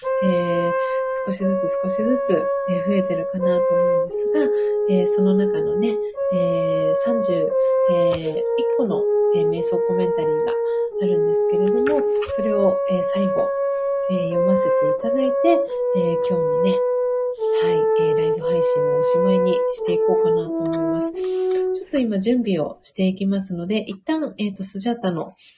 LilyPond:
\new Staff \with { instrumentName = "horn" } { \time 4/4 \tempo 4 = 88 c''2 cis''2~ | cis''4 c''4 gis'2~ | gis'4 cis''2 c''4 | ais'4 gis'4 ais'2 |
gis'2 cis''2~ | cis''4 c''4 cis''4 b'4~ | b'4. a'4. b'4~ | b'4 a'4 e'4 fis'4 | }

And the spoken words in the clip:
えー、少しずつ少しずつ、えー、増えてるかなと思うんですが、えー、その中のね、えー、31個の、えー、瞑想コメンタリーが あるんですけれども、それを、えー、最後、えー、読ませていただいて、えー、今日のね、はい、えー、ライブ配信をおしまいにしていこうかなと思います。ちょっと今準備をしていきますので、一旦、えっ、ー、と、スジャタの、